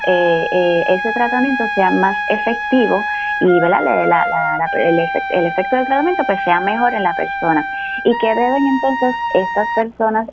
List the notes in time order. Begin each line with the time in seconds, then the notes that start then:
0.00 G#5
3.47 F5
4.65 G5
8.10 A#5